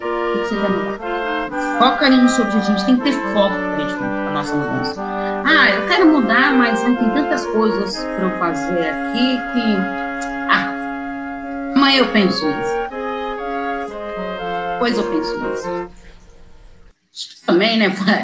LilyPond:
<<
  \new Staff \with { instrumentName = "flute" } { \time 4/4 \tempo 4 = 121 d''4 dis''4 f''4 g''8 f''8 | dis''4 d''4 c''4 d''4 | b'4 a'4 g'4 d''4 | e''8 f''8 g''4 f''4 cis''4 |
dis''4 f''2.~ | f''1~ | f''4 g''4 gis''4 f''4 | dis''4 f''4 cis''4 c''4 | }
  \new Staff \with { instrumentName = "oboe" } { \time 4/4 ais'2 c''4 g'4~ | g'2 a'2 | g'4 fis'4 d'4 b'4 | c''2. ais'4 |
gis'1~ | gis'1 | cis''2 dis''4 cis''4 | c''2~ c''8 ais'4 a'8 | }
  \new Staff \with { instrumentName = "clarinet" } { \time 4/4 f'4 g'4 f'8 dis'8 d'4 | c'4 b4 e'4 d'4~ | d'4. c'8 b4 g'4~ | g'2 f'2 |
dis'4 cis'2.~ | cis'1 | gis'4 ais'4 gis'2~ | gis'4 a'4 f'4 fis'8 f'8 | }
  \new Staff \with { instrumentName = "bassoon" } { \time 4/4 ais4 g4 a4 b4 | c'4 g4 a8 g8 fis4 | g4 d4 g2 | c'4 ais4 a4 ais4 |
c'4 cis'2 cis4~ | cis2. cis'4~ | cis'8 c'8 ais4 c'4 cis'4 | gis8 fis8 f4 ais4 dis8 f8 | }
>>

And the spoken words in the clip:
O que, que você quer mudar? Foca ali no seu objetivo. A gente tem que ter foco para a nossa mudança. Ah, eu quero mudar, mas ai, tem tantas coisas para eu fazer aqui que. Ah, amanhã eu penso nisso. Depois eu penso nisso. Também, né?